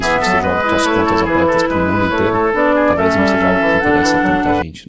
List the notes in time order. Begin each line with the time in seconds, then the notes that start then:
0.00 E3 B3 G#4 E5
0.21 F#3 A4
0.42 G#3 B4 D#5
0.63 E4
0.83 A3 C#5
1.04 A4
1.24 E3 G#4 B4
1.47 A4
1.69 G#3 B4
2.09 A3 C#5
2.32 A4
2.53 B3 D4 D5
2.75 G#4
2.95 A3 C#4 A4 E5
3.16 G3
3.40 F#3
3.60 E3
3.80 D3 D4 F#5
4.01 E3
4.22 F#3
4.43 D3 B4